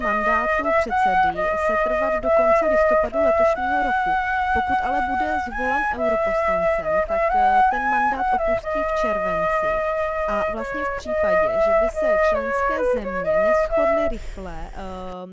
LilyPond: \new Staff \with { instrumentName = "flute" } { \time 4/4 \tempo 4 = 136 dis''4. e''8 fis''4 dis''4~ | dis''4 e''4 dis''4 e''4 | fis''1~ | fis''8 gis''4 e''2 dis''8 |
e''8 fis''4 gis''4 fis''8 e''8 dis''8~ | dis''1 | cis''4 dis''4 e''4 dis''4 | cis''4 b'8 cis''8 dis''4 e''4 | }